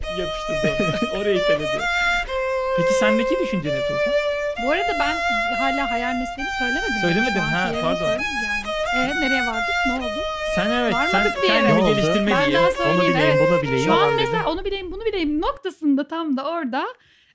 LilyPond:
\new Staff \with { instrumentName = "violin" } { \time 4/4 \tempo 4 = 132 dis''2. d''8 dis''8 | f''4 c''2. | d''2 f''2~ | f''2 g''2~ |
g''4 dis''4 gis''4 dis''8 f''8 | fis''4 f''4 dis''2 | f''4 cis''4 dis''4 cis''8 c''8 | cis''4 c''4 ais'2 | }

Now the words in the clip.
yapıştırdı onu. Oraya iteledi. Peki sendeki düşünce ne Tufan? Bu arada ben hala hayal mesleğimi söylemedim. Söylemedin, ha, pardon. söyleyeyim Yani. E, nereye vardık? Ne oldu? Sen evet Varmadık sen bir yere. kendimi Ne oldu? geliştirme Ben daha söyleyeyim. Onu bileyim, evet. bunu bileyim. Şu an mesela dedin. onu bileyim bunu bileyim noktasında tam da orada